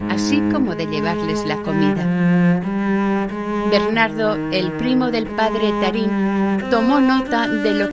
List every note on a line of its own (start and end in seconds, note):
0.00 0.66 G#2
0.66 1.65 G#3
1.65 1.95 G3
1.95 2.61 F3
2.63 3.29 G3
3.30 3.93 G#3
3.93 5.25 D#3
5.27 5.93 G#3
5.93 6.59 G3
6.61 7.26 C4
7.26 7.91 D4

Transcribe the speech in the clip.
así como de llevarles la comida. Bernardo, el primo del padre Tarín, tomó nota de lo